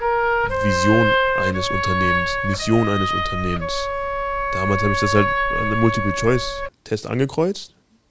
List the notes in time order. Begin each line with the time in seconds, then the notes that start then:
0.00 A#4
0.49 C5
1.53 C#5
2.58 D#5
3.60 C#5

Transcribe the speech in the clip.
Vision eines Unternehmens, Mission eines Unternehmens. Damals habe ich das halt an einem Multiple-Choice-Test angekreuzt